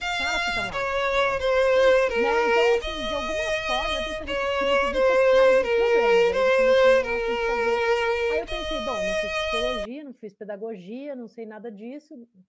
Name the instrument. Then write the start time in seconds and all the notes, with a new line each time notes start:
violin
0.01 F5
0.72 C#5
1.39 C5
2.09 A#4
2.81 D#5
4.27 C#5
4.93 C5
5.63 A#4
6.32 C5
7.02 A#4
8.47 D#5